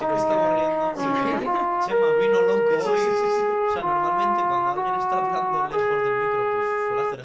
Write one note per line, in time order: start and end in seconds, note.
0.00 0.95 D#4
0.95 1.43 C#4
1.45 1.90 F4
1.90 2.84 A#4
2.84 3.79 G#4
3.81 4.75 F4
4.75 5.70 F#4
5.72 7.14 G#4